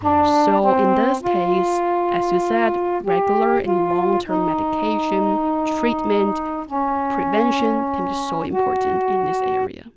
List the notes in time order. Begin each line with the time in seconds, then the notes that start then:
0.02 D4
0.61 C4
1.20 F4
3.03 G4
3.62 F4
4.24 D#4
6.66 C#4
8.49 F#4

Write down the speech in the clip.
Hmm. So, in this case, as you said, regular and long term medication, treatment, prevention can be so important in this area.